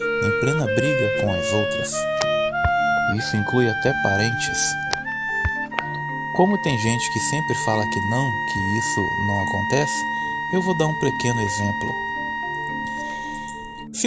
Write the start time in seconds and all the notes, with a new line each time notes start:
0.00 A#4
0.64 C5
1.26 C#5
1.91 D#5
2.51 F5
3.16 G5
5.04 A5
5.70 A#5